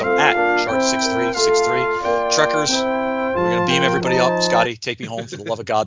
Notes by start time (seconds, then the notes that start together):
0.00 A3 C4 F4 F5
0.34 A#3 D4
0.67 C4 E4 C5 G5
1.02 A#4
1.34 A3 F4 A4 F5
2.00 A#3 D5 G5
2.67 C4 E4 C5
3.33 F3 F4 A5
3.68 A#4 G5
4.02 D#4 C5 A5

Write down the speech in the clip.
I'm at chart6363. Trekkers, we're going to beam everybody up. Scotty, take me home for the love of God.